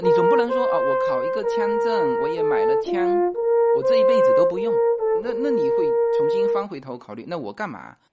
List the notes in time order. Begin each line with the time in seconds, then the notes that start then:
0.02 A#4
0.47 C5
1.42 A#4
2.37 A4
2.86 F4
3.34 A#4
3.81 C5
4.53 A#4
4.98 A4
5.25 A#4